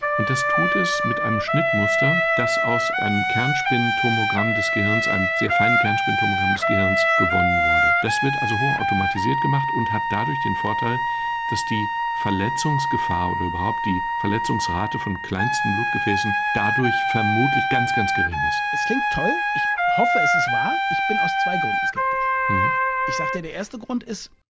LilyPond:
\new Staff \with { instrumentName = "trumpet" } { \time 4/4 \tempo 4 = 82 d''2 e''2 | fis''4 g''4 e''4. f''8 | g''4 e''4 f''4 gis''4 | g''8 ais''2.~ ais''8~ |
ais''1~ | ais''4 gis''2 g''4~ | g''4 gis''2 f''4 | g''2 c''2 | }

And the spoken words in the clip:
Und das tut es mit einem Schnittmuster, das aus einem Kernspintomogramm des Gehirns, einem sehr feinen Kernspintomogramm des Gehirns gewonnen wurde. Das wird also hochautomatisiert gemacht und hat dadurch den Vorteil, dass die Verletzungsgefahr oder überhaupt die Verletzungsrate von kleinsten Blutgefäßen dadurch vermutlich ganz, ganz gering ist. Es klingt toll. Ich hoffe, es ist wahr. Ich bin aus zwei Gründen skeptisch. Mhm. Ich sagte, der erste Grund ist,